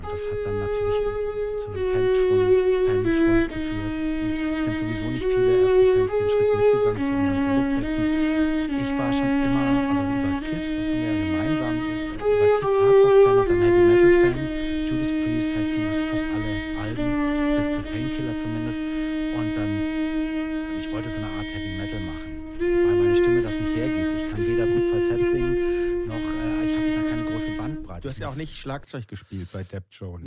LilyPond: \new Staff \with { instrumentName = "viola" } { \time 4/4 \tempo 4 = 69 gis'2 fis'4. e'8 | dis'2 fis'4 gis'4 | cis'4 dis'4 cis'2 | dis'2 gis'8 g'4 f'8~ |
f'8 dis'2. d'8~ | d'8 dis'2.~ dis'8~ | dis'2 f'4 dis'4 | f'2 dis'2 | }